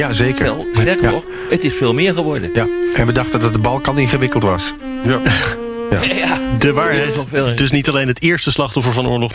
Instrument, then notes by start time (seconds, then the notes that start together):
viola
0.00 C#4
0.61 F4
1.22 F#4
2.43 F4
3.00 D#4
3.59 D4
4.79 C4
5.39 A#3
6.00 C4
6.59 A3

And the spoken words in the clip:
Ja, zeker. Wel, sterker Ja. nog, het is veel meer geworden. Ja. En we dachten dat de Balkan ingewikkeld was. Ja. Ja, De waarheid, dus niet alleen het eerste slachtoffer van oorlog...